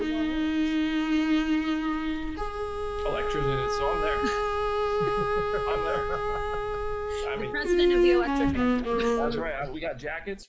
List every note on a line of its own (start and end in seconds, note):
0.00 2.35 D#4
2.37 7.65 G#4
7.65 8.24 F4
8.24 8.53 C#4
8.55 8.84 B3
8.84 9.43 A#3